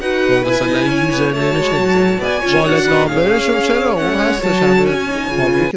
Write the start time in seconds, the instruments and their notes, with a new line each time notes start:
0.00 cello D#4, viola F#4, violin B4 F#5
0.43 cello E4, viola E4, violin G#5
0.68 cello D#4
0.86 cello C#4, violin C#5
1.11 cello B3
1.31 cello A3, viola F#4, violin A5
1.58 cello G#3
1.77 cello F#3
2.18 cello B3, violin D5 G#5
2.39 cello C#4, viola F4, violin C#5
2.65 cello D4, viola F#4, violin F#5
2.86 violin B4
3.06 cello C#4, viola G#4, violin C#5 F5
3.96 cello A3, viola C#4, violin F#5
4.18 cello G#3
4.39 cello F#3, viola F#4, violin A5
4.86 cello C#4, violin G#5
5.09 viola D#4
5.27 cello C#3, viola F4
5.52 violin B4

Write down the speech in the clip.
مثلا یوزر نیمش نمی‌زنه والت اسمیه. نامبرش هم چرا؟ اون هستش همه پابلیک